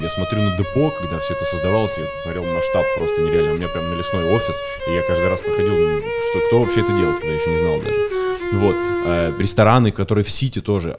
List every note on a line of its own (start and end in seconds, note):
0.00 0.60 D#5
0.62 2.41 C#5
2.41 2.99 C5
2.99 3.59 G#4
3.61 4.79 C#5
4.79 5.39 C5
5.42 6.02 G#4
6.02 6.62 A#4
6.63 7.20 F4
7.20 7.80 A#4
7.83 8.10 G#4
8.10 8.39 F#4
8.39 9.59 F4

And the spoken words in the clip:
я смотрю на депо, когда все это создавалось, я смотрел масштаб просто нереально. У меня прям налесной офис, и я каждый раз проходил, ну, что, кто вообще это делает, когда еще не знал даже. Вот. Э, рестораны, которые в Сити тоже,